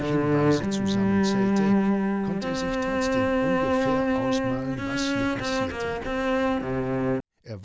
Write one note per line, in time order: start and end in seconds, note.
0.00 0.60 D3
0.62 2.41 G3
2.41 4.78 C4
4.78 5.38 C#4
5.39 5.69 C4
5.70 6.00 A#3
6.04 6.61 C4
6.61 7.20 C3